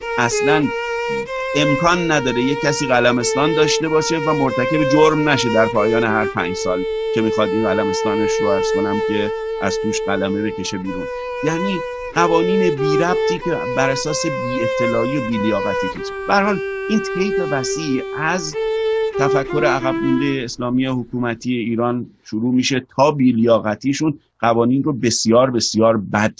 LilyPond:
\new Staff \with { instrumentName = "violin" } { \time 4/4 \tempo 4 = 94 ais'8 gis'8 ais'4 c''4 ais'4~ | ais'4 a'4 ais'4 c''4 | ais'4 a'8 g'8 a'2~ | a'1~ |
a'4 b'2 a'4 | g'8 a'8 b'4 c''2 | b'4 g'2.~ | g'4 a'4 g'8 f'8 e'4 | }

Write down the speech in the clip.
اصلا امکان نداره یک کسی قلم اسلام داشته باشه و مرتکب جرم نشه در پایان هر پنج سال که می‌خواد این قلم رو ارز کنم که از توش قلمه بکشه بیرون. یعنی قوانین بی ربطی که بر اساس بی اطلاعی و بی لیاقتی چیزه حال این طیف وسیع از تفکر عقب مونده اسلامی حکومتی ایران شروع میشه تا بیلیاقتیشون قوانین رو بسیار بسیار بد